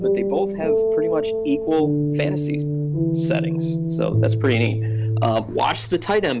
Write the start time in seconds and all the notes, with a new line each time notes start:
0.00 G3
0.60 A3
1.76 D3
2.93 E3
4.12 A2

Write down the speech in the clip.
But they both have pretty much equal fantasy settings, so that's pretty neat. Um, watch the tight end